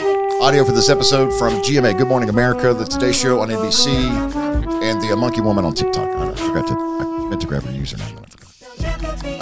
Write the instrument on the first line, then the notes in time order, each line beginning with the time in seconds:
saxophone
0.00 G4
1.72 F#4
2.31 B3
2.88 C#4
3.17 B3
3.48 A3
3.75 B3
4.04 C#4
4.32 D4
4.62 E4
5.74 F#4
6.35 E4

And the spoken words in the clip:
Audio for this episode from GMA, Good Morning America, the Today Show on NBC, and the Monkey Woman on TikTok. I, I forgot to, I meant to grab her username. and I forgot.